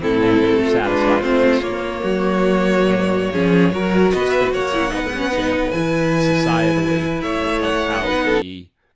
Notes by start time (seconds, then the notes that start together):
0.00 A2 C4 E4 A4
0.44 A3
0.63 F4
0.83 G#3 D4 B4
1.20 A3 C4 C5
1.61 A#3 C#5
2.02 F#3 F#4
3.32 F3 C#4 G#4
3.71 F#3 F#4 A#4
4.11 B3 B4 D#5
4.29 E5
4.52 A#3 C#5 F#5
4.73 E4
4.88 B3 D#4
4.94 B4
5.15 C#4
5.31 D#4
5.71 E3 E4 G#5
7.21 A3 C#5 E5
7.62 F#5
8.01 B3 D#4 B4
8.25 A4